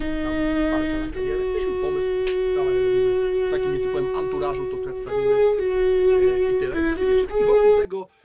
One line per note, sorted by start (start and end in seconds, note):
0.00 1.11 D#4
1.14 5.06 F#4
5.07 5.58 G#4
5.58 6.71 F#4
6.73 6.96 E4
6.96 7.24 F#4
7.29 7.85 G#4